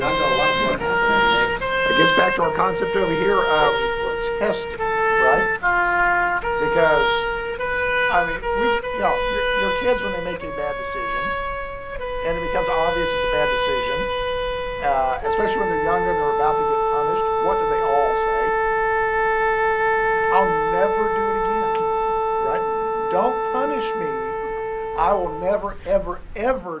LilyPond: \new Staff \with { instrumentName = "oboe" } { \time 4/4 \tempo 4 = 75 c''4 ais'4 c''4 ais'4~ | ais'2 a'4 f'4 | ais'4. b'4 ais'8 b'4~ | b'4 cis''2 b'4~ |
b'2. a'4~ | a'1~ | a'1~ | a'1 | }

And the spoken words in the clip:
not gonna like what happens next. It gets back to our concept over here of testing, right? Because, I mean, we, you know, your, your kids when they make a bad decision, and it becomes obvious it's a bad decision, uh, especially when they're younger and they're about to get punished, what do they all say? I'll never do it again, right? Don't punish me. I will never, ever, ever